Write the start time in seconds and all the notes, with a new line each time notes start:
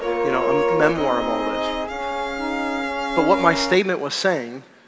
0.00 A#3 F4 A#4 C#5
0.93 C4 D#4 G#4 D#5
1.88 C#4 F5
2.36 D#4
2.82 C#4
3.31 A#4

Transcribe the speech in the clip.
you know, a memoir of all this. But what my statement was saying